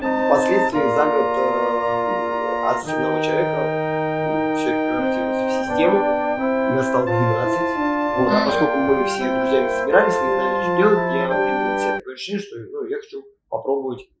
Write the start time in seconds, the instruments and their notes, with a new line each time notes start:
0.00 tuba C4, trombone D#4, horn C5, trumpet A5
0.72 tuba A#3, trombone F4, horn D5, trumpet A#5
2.83 tuba D#3, trombone D#4, horn A#4, trumpet G5
4.25 tuba D#4
4.96 tuba C4, horn C5
5.67 tuba B3, trombone D4, horn D5
6.36 tuba C4, trombone E4, horn C5
7.06 tuba F4, trombone F4, trumpet A5
7.43 tuba E4
7.75 tuba D4, horn D5
8.15 tuba C4
8.47 tuba A#3, trumpet G5
8.86 tuba G3
9.19 tuba C4, trombone E4, horn C5
9.57 tuba A#3
9.88 tuba A3, trombone F4, trumpet A5
10.26 tuba G3
10.61 tuba F3
10.94 trombone E4
11.28 tuba G3, trombone D4, trumpet G5
11.63 horn B4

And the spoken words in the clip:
Впоследствии за год э, от с одного человека все это превратилось в систему. Нас стало 12. Вот, а поскольку мы все друзьями собирались, не знали, что делать, я принял для себя такое решение, что ну, я хочу попробовать.